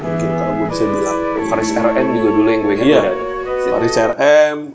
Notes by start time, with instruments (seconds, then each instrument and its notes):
0.00 double bass E3, viola B3, flute G#4 E5
0.67 double bass G#3, viola E4, flute B4 D5
1.37 double bass A3, flute A4 C#5
2.75 double bass A#3, viola F#4, flute C#5
3.44 double bass B3, flute B4 D#5
3.76 flute A4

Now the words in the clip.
mungkin kalau gue bisa bilang. Faris RM juga dulu yang gue ingat Iya. tuh. Faris RM,